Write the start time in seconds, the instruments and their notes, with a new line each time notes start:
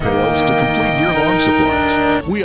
0.00 cello D#3, saxophone A#3, clarinet D#5, oboe G5
1.12 cello D#4, saxophone A#4
1.68 cello D4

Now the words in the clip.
pails to complete year long supplies, we